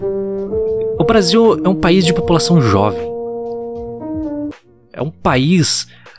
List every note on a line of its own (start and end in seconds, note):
0.00 0.49 G3
0.49 0.97 A3
0.97 1.47 A#3
1.49 1.99 D#3
2.02 4.00 A#3
4.00 4.24 D#4
4.24 4.49 D4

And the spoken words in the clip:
O Brasil é um país de população jovem. É um país